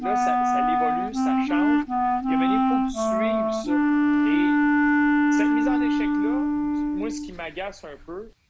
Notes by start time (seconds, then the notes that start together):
0.00 B3
1.11 C4
1.46 D4
1.86 B3
2.21 C4
2.92 A3
3.64 D4